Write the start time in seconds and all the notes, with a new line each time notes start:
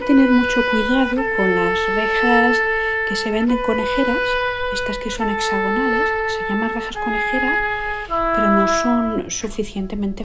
0.00 B4
1.16 A4
3.48 B4
5.18 A4
6.94 G#4
8.08 E4